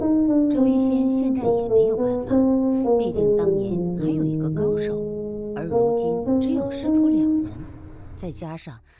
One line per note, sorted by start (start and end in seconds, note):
0.00 0.28 D#4
0.28 0.55 D4
0.55 1.41 C4
1.43 1.69 A#3
1.69 1.97 A3
1.97 2.26 B3
2.29 2.84 C4
2.84 3.13 A#3
3.15 3.42 G#3
3.42 3.70 G3
3.70 3.98 F3
3.98 4.55 D#3
4.55 5.69 G#3
5.71 6.26 A#3
6.26 6.54 C4
6.54 6.83 C#4
6.83 7.40 D#4